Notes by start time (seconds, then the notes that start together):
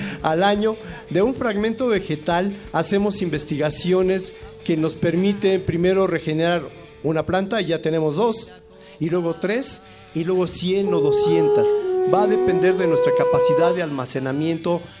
0.00 A4
10.83 G#4
11.81 F#4
12.79 B4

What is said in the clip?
al año de un fragmento vegetal hacemos investigaciones que nos permiten primero regenerar una planta y ya tenemos dos, y luego tres, y luego 100 o 200. Va a depender de nuestra capacidad de almacenamiento